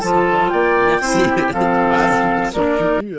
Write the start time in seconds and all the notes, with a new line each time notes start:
0.00 F3 F4 A4 A5
0.49 A#3 D5 G5
1.00 C4 E4 C5
1.30 G4
1.51 F3 C4 A4 F5
2.52 A#3 D4 A#4 D5
2.78 D#4